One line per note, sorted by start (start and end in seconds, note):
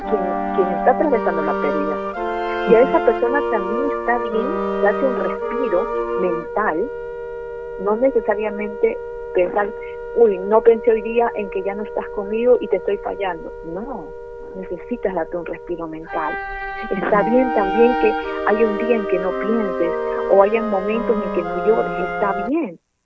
0.00 2.14 G3
0.00 1.09 A#3
0.00 1.07 D4
0.00 1.07 G4
1.07 2.16 G4
1.07 2.15 A#4
1.07 2.12 D5
2.12 3.21 A3
2.12 4.30 F4
2.12 3.22 C5
2.12 3.20 F5
3.22 4.29 A#3
3.22 16.06 A#4
3.22 4.31 D5
4.31 5.38 G3
4.31 5.39 G4
4.31 5.38 D#5
5.39 6.45 A#3
5.39 5.92 G#4
5.39 6.46 D5
5.92 6.43 F4
6.43 18.23 D#3
6.43 17.15 G4
6.43 17.17 D#5
16.06 17.13 G4
17.15 18.21 D#4
17.15 19.28 A#4
17.15 18.23 G5
18.21 19.29 D#4
18.21 20.36 G4
18.21 21.42 D#5
19.28 19.82 C4
19.28 22.49 C5
19.82 20.36 A#3
20.36 20.91 G#3
20.36 22.49 G#4
20.91 21.44 G3
21.42 22.49 F3
21.42 22.49 F5